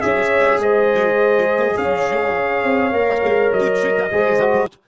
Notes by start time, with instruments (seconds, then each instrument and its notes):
0.00 tuba C#4, trombone G#4, horn C#5, trumpet E5
0.58 tuba G#3, horn C5, trumpet D#5
1.76 tuba C#4, horn C#5, trumpet F5
2.63 tuba C4
2.92 tuba A#3, trombone A#4
3.22 tuba G#3
3.52 tuba F#3, trumpet D#5
4.10 tuba G#3, trombone G#4, horn C5
4.40 trombone F#4